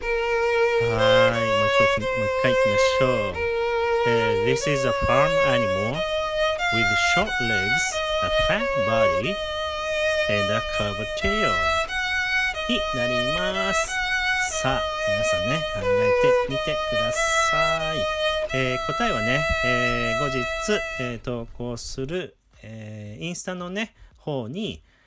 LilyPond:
\new Staff \with { instrumentName = "violin" } { \time 4/4 \tempo 4 = 91 ais'4. c''8 cis''4 c''4~ | c''4 ais'2 cis''4~ | cis''4 dis''4 f''4 fis''4 | dis''4 cis''4 dis''2~ |
dis''4 e''4 fis''4 dis''4~ | dis''8 e''8 fis''4 dis''2 | b'4 dis''4 e''4 dis''4 | e''1 | }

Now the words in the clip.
はい。もう一回もう一回行きましょう。Uh, this is a farm animal with short legs, a fat body, and a curvetail になります。さあ、皆さんね、考えてみてください。えー、答えはね、えー、後日、えー、投稿する、えインスタのね、方に、